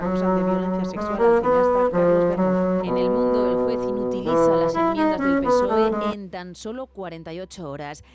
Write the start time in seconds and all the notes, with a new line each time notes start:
0.00 F#3
0.95 G#3
1.17 A#3
1.42 B3
1.92 F3
2.36 F#3
2.85 B2
4.24 E3
4.73 E4
4.95 D#4
5.17 C#4
5.44 B3
5.67 A3
5.90 G#3